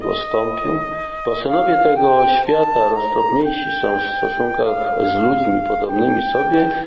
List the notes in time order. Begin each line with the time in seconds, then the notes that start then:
0.00 D#5
1.46 F5
1.95 G5
2.46 A5
2.94 A#5
3.44 G5
4.64 F5
5.86 G5